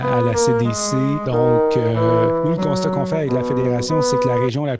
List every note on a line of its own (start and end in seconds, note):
0.01 0.32 B3
0.32 0.63 A#3
0.63 1.28 G#3
1.31 1.93 D#3
1.93 2.56 E3
2.56 3.21 F#3
3.26 3.87 B2
3.87 4.49 B3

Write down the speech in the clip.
à, la CDC. Donc, euh, nous, le constat qu'on fait avec la Fédération, c'est que la région la